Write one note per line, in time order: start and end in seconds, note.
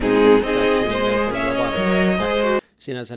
0.00 0.42 G#3
0.00 0.40 C4
0.00 0.43 D#4
0.00 0.43 G#4
0.40 0.86 C4
0.40 0.84 D#4
0.40 0.88 G#4
0.40 1.31 D#5
0.84 1.30 G#3
0.84 1.71 G#4
0.84 1.32 C5
1.30 1.74 C#4
1.30 2.18 C#5
1.30 1.53 E5
1.53 2.59 D#5
1.71 2.19 F#3
1.71 2.15 A#4
2.18 2.59 G#3
2.18 2.40 G#4
2.18 2.59 C5
2.42 2.59 F#4